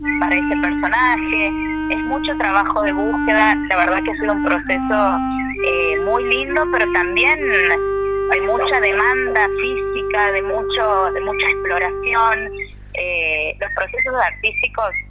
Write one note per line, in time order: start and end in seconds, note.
0.00 0.92 D4
0.95 2.77 D#4
2.77 3.70 D4
3.70 4.15 D#4
4.15 4.61 D4
4.63 5.54 C4
5.54 6.46 G4
6.46 7.37 F4
7.37 12.68 G4